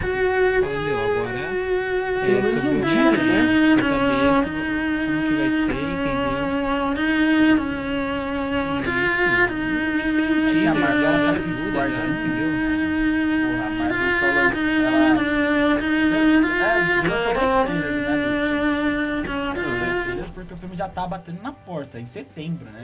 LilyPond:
\new Staff \with { instrumentName = "cello" } { \time 4/4 \tempo 4 = 95 fis'4 gis'4 fis'2~ | fis'8 e'8 dis'4 cis'4 dis'4~ | dis'4 cis'2 dis'4 | cis'2 f'4 dis'4~ |
dis'4 d'4 dis'2~ | dis'2 f'4 dis'4 | d'4 dis'4 f'4 ais8 c'8 | d'2~ d'8 cis'8 f'4 | }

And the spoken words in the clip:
Você fala, meu, agora é Pelo menos sobre um o teaser, né? A gente precisa saber se como que vai ser, entendeu? Porque isso, nem que seja um É que teaser a Marvel já, já tá se ajuda, já, guardando entendeu? muito, né, mano? Porra, a Marvel só lançou. Ela, tipo. bele- É, já lançou dois trailers, né, do Shang-Chi. Não, é. trailers porque o filme já tá batendo na porta, em setembro, né?